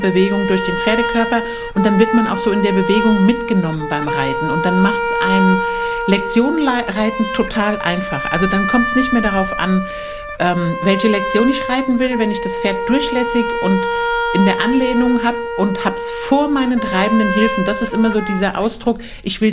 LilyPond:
\new Staff \with { instrumentName = "oboe" } { \time 4/4 \tempo 4 = 104 ais'2. a'4 | ais'2~ ais'8 a'8 ais'4~ | ais'1 | c''4 d''2.~ |
d''2 c''2~ | c''4 ais'2.~ | ais'1~ | ais'4 c''2 ais'8 gis'8 | }